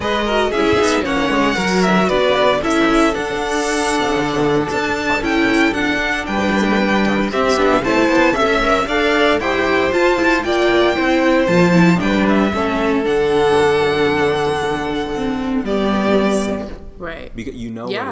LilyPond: <<
  \new Staff \with { instrumentName = "violin" } { \time 4/4 \tempo 4 = 115 dis''4 e''4 fis''4. e''8 | d''4 e''4 fis''2~ | fis''4 a''4 g''4 fis''4 | g''2 e''4 a''4 |
e''4 f''4 g''4 a''4 | g''2 a''4 g''8 e''8~ | e''4 fis''2.~ | fis''2 d''2 | }
  \new Staff \with { instrumentName = "violin" } { \time 4/4 b'8 ais'8 gis'4 cis''4 ais'4 | b'4 a'2.~ | a'1 | b'2 g'4 c''4 |
e''4 d''4 c''2 | d''4 c''2 b'4 | a'1~ | a'2 g'2 | }
  \new Staff \with { instrumentName = "viola" } { \time 4/4 gis'8 fis'8 e'8 dis'8 cis'4 fis'4~ | fis'4 e'4 d'2~ | d'2 e'4 d'4~ | d'2 c'8 d'8 e'4 |
a'8 ais'8 a'4 g'4 f'8 e'8 | f'4 e'4 f'8 e'8 d'4 | cis'4 d'2.~ | d'4 c'4 b2 | }
  \new Staff \with { instrumentName = "cello" } { \time 4/4 gis4 cis'8 b8 ais8 gis8 fis4 | b4 cis'4 d'2 | d4 d'4 cis'4 d'4 | g2 c'8 b8 a8 b8 |
cis'4 d'4 e'4 f'4 | ais4 c'4 f4 g4 | a4 d2.~ | d2 g2 | }
>>